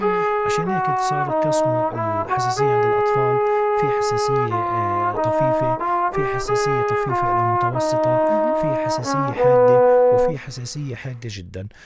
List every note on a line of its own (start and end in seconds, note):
0.00 0.65 G#4
0.65 1.28 F#4
1.28 1.92 D#4
1.93 2.26 E4
2.29 2.56 F#4
2.56 4.50 G#4
4.50 5.14 F4
5.16 5.79 D#4
5.79 6.11 F4
6.12 6.45 G4
6.47 7.09 G#4
7.09 7.73 F4
7.73 9.02 D#4
9.03 9.35 C#4
9.37 10.33 B3